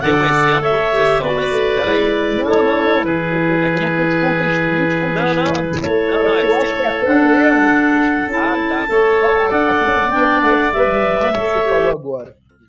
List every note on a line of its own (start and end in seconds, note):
0.00 0.59 D3
0.00 0.92 A4
0.00 0.61 D5
0.00 0.61 F#5
0.59 1.20 A3
0.59 1.22 C#5
0.59 1.23 E5
0.92 1.23 G4
1.21 1.51 B3
1.21 1.83 F#4
1.21 2.44 B4
1.21 2.45 D5
1.51 1.82 A3
1.83 2.44 G#3
1.83 7.03 E4
2.44 3.04 A3
2.44 3.06 A4
2.44 3.04 C#5
3.04 5.80 E3
3.04 5.81 G#4
3.04 5.79 B4
5.82 7.05 A3
5.82 8.89 A4
5.82 7.04 C#5
7.05 8.27 D4
7.05 8.29 F#5
8.27 8.88 C#4
8.27 8.86 E4
8.27 9.51 A5
8.86 9.50 A3
8.86 10.09 A4
8.86 9.50 C#5
9.50 9.82 D4
9.50 11.32 D5
9.50 10.10 F#5
9.84 10.14 C#4
10.10 10.42 B3
10.10 10.72 D4
10.10 10.41 G5
10.41 10.72 A3
10.41 10.72 F#5
10.72 11.34 G3
10.72 11.34 B4
10.72 11.93 E5
11.32 11.93 A3
11.32 11.64 A4
11.32 11.93 C#5
11.64 11.93 G4